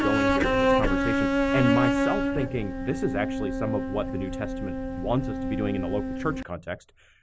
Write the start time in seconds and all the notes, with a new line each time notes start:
0.00 C#4
0.43 C4
0.85 C#4
2.44 C4